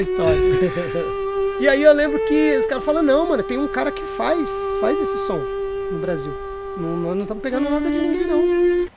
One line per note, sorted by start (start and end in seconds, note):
0.02 0.66 F#4
0.66 2.03 G4
2.03 2.71 A4
2.71 7.49 G4
7.52 8.18 D4
8.18 8.86 F4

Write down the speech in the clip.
história. E aí eu lembro que os caras falam, não, mano, tem um cara que faz, faz esse som no Brasil. Não, nós não estamos pegando nada de ninguém, não.